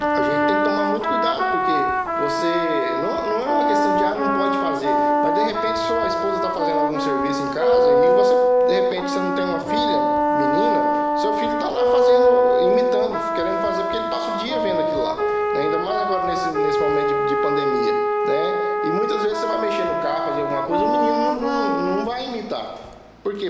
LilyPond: \new Staff \with { instrumentName = "trombone" } { \time 4/4 \tempo 4 = 87 d'4. e'8 fis'4 e'4~ | e'4 d'4 cis'4 d'4 | e'4. d'8 cis'4 b4~ | b4 cis'4 d'2~ |
d'4 b2 e'4~ | e'4 dis'4 gis'4 fis'4 | gis'1 | e'2 d'4 cis'4 | }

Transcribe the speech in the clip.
a gente tem que tomar muito cuidado, porque você. Não, não é uma questão de, ah, não pode fazer, mas de repente sua esposa está fazendo algum serviço em casa e você, de repente, você não tem uma filha, menina, seu filho está lá fazendo, imitando, querendo fazer, porque ele passa o dia vendo aquilo lá. Né? Ainda mais agora nesse, nesse momento de, de, pandemia. Né? E muitas vezes você vai mexer no carro, fazer alguma coisa, o menino não, não, não vai imitar. Por quê?